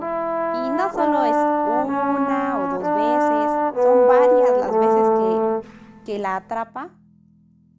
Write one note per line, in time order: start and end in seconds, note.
0.00 0.94 E4
0.96 1.86 D4
1.86 2.80 C#4
2.81 3.73 D4
3.73 4.67 B3
4.69 5.62 A3